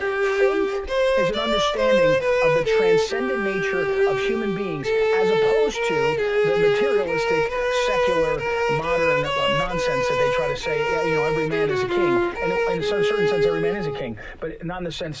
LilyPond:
\new Staff \with { instrumentName = "violin" } { \time 4/4 \tempo 4 = 136 g'2 c''4 d''4 | c''4 b'4 a'4 g'4~ | g'2. a'4~ | a'4 ais'4 gis'2 |
ais'4 b'2 ais'4 | b'4 cis''4 b'2 | ais'2 gis'8 fis'8 f'4 | ais'4 gis'2. | }